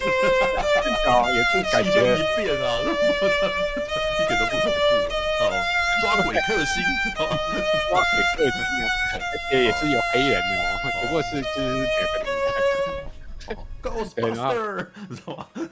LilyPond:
\new Staff \with { instrumentName = "violin" } { \time 4/4 \tempo 4 = 147 c''4. d''8 dis''4 f''4 | dis''8 d''8 dis''4 d''2~ | d''4. dis''4 f''8 dis''8 d''8~ | d''8 dis''4 f''2 g''8~ |
g''4. dis''2 f''8~ | f''8 fis''2 f''4.~ | f''1 | dis''2 cis''2 | }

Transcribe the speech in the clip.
啊，也是感觉一变啊，一点都不恐怖哦，抓鬼克星，抓鬼克星啊，而且也是有黑人的哦，只不过是就是两个女的。Ghostbuster，知道吗？